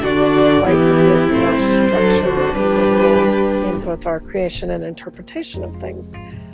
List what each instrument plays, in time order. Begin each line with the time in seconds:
0.00 cello D3, viola D4, violin F#4 D5
0.64 cello E3, viola B3, violin E4 G4
1.27 cello A3, viola C4, violin C5
1.59 cello G3
1.91 cello F#3, viola D4, violin A4
2.21 cello D3, violin F#4
2.53 cello G3, violin G4 B4